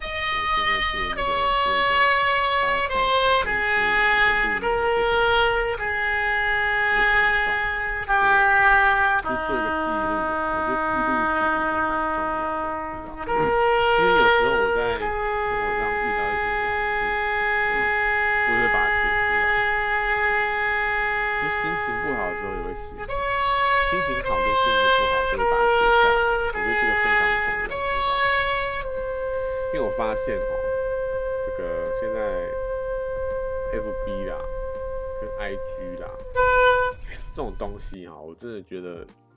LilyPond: \new Staff \with { instrumentName = "oboe" } { \time 4/4 \tempo 4 = 52 dis''4 cis''4. c''8 gis'4 | ais'4 gis'2 g'4 | dis'2.~ dis'8 ais'8~ | ais'4 gis'2.~ |
gis'1 | cis''4 c''4 ais'4 gis'4 | cis''4 c''2.~ | c''2.~ c''8 b'8 | }